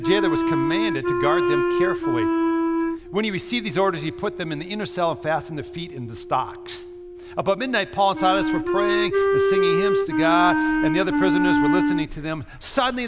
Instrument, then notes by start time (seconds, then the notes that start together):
clarinet
0.00 E4
1.01 F4
1.99 E4
2.97 F4
8.12 D#4
8.63 F4
9.10 G4
10.07 D#4
11.08 D4